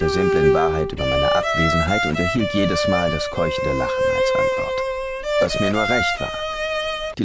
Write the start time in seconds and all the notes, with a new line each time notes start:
0.00 G4
0.98 D5
1.43 E5
1.87 F5
2.14 E5
2.39 D5
3.34 C5
5.23 D5
5.49 D#5
5.73 F5
6.17 D#5